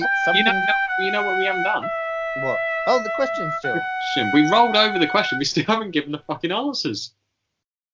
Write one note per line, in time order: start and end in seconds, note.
0.00 0.88 G5
0.88 1.79 F#5
1.81 3.63 E5
3.63 5.45 F#5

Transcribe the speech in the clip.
You Something. know, you know what we haven't done? What? Oh, the question still. We rolled over the question. We still haven't given the fucking answers.